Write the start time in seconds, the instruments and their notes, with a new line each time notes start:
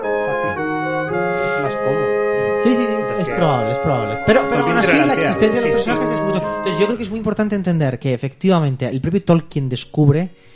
0.00 tuba G#3, trombone D#4, horn C5, trumpet G#5
0.30 trombone F4
0.54 tuba D#3, trombone F#4, horn A#4, trumpet F#5
0.82 horn C5
1.06 tuba F3, trombone G#4, horn C#5, trumpet F5
1.37 tuba F#3
1.63 tuba G#3, horn C5, trumpet D#5
3.29 tuba C#4, horn C#5, trumpet F5
4.22 trombone C#4, horn G#4
5.30 tuba G3, horn A#4, trumpet D#5
5.59 trombone A#3
5.86 tuba D#3, trombone D#4, horn G#4, trumpet C#5
6.16 horn G4
6.40 tuba G#3, horn G#4, trumpet C5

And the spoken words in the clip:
fácil, es más cómodo. Sí, sí, sí, Entonces es que- probable, es probable. Pero, pero aún así la existencia de los Sí, personajes sí, es mucho... Entonces yo creo que es muy importante entender que efectivamente el propio Tolkien descubre